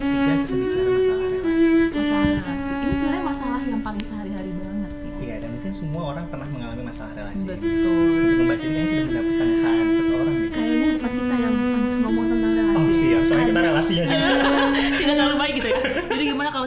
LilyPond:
\new Staff \with { instrumentName = "viola" } { \time 4/4 \tempo 4 = 124 cis'4 fis'2 e'4 | d'4 cis'2. | d'1~ | d'2.~ d'8. e'16~ |
e'4.~ e'16 dis'4 e'4~ e'16~ | e'4.~ e'16 dis'4 b4~ b16~ | b4 e'2.~ | e'4 cis'2 d'4 | }